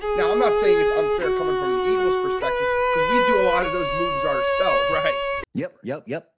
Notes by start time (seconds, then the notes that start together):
0.00 G#4
1.23 F#4
2.41 B4
3.63 C#5